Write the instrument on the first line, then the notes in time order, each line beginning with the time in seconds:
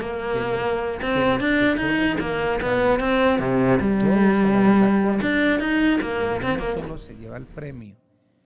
cello
0.00 A#3
1.01 C4
1.40 D4
1.76 D#4
2.20 A#3
2.61 B3
2.99 C4
3.39 C3
3.80 G3
5.21 D4
5.59 D#4
6.01 A#3
6.42 C4
6.59 A#3